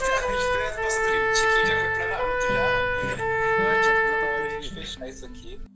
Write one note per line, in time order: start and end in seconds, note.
0.00 0.21 C5
0.21 0.69 B4
0.76 2.18 A4
2.18 3.16 B4
3.18 4.65 A4